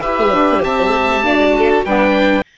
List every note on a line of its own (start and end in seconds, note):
0.00 0.32 E4
0.00 1.25 G4
0.00 0.61 B4
0.00 0.62 E5
0.32 0.62 D4
0.63 1.22 C4
0.63 1.25 E5
0.63 1.85 A5
1.22 1.84 D4
1.22 1.86 F#4
1.22 1.56 D5
1.58 1.85 A4
1.85 2.42 G3
1.85 2.42 D4
1.85 2.42 B4
1.85 2.42 G5